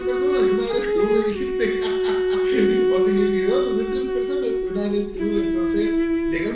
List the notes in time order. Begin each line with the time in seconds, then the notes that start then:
0.00 F#4
0.68 G#4
1.34 F#4
5.18 E4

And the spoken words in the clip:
personas, una eres tú, me dijiste. o si mis videos los ven tres personas, una eres tú. Entonces llega el